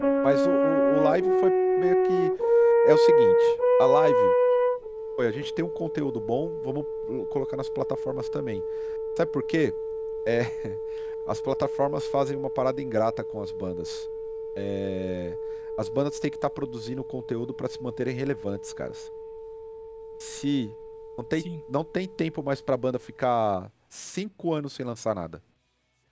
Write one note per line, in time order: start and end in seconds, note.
0.00 1.17 C#4
1.18 2.38 F#4
2.39 3.58 A#4
3.58 4.78 B4
4.81 23.39 A4